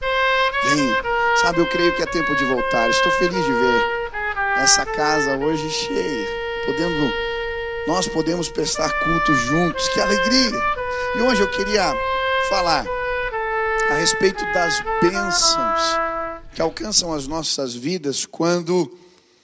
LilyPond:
\new Staff \with { instrumentName = "oboe" } { \time 4/4 \tempo 4 = 117 c''4 cis''8 c''8 ais'4 c''4 | cis''4 c''4. ais'4. | gis'8 g'4 a'4 ais'4.~ | ais'1~ |
ais'4 d''2 c''4~ | c''8 d''8 b'2 c''4~ | c''4 b'4 a'2 | gis'4 a'8 f'8 e'2 | }